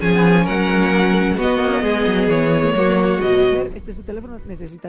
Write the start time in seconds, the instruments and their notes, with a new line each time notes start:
0.00 cello F3, viola C#4, violin G#4 G#5
0.44 cello F#3, violin A#4 F#5
1.36 cello B3, viola B3, violin F#4 D#5
1.59 cello A#3
1.82 cello G#3, violin G#4
2.06 cello F#3
2.27 cello E3, violin C#5
2.74 cello F#3, viola A#3, violin F#4
3.20 cello B2, viola F#3, violin D#5